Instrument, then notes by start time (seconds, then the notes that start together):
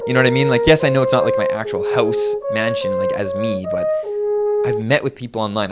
horn
0.00 A#4
0.78 C5
1.61 G#4
2.40 C#5
2.80 C5
3.21 C#5
3.63 D#5
4.03 G#4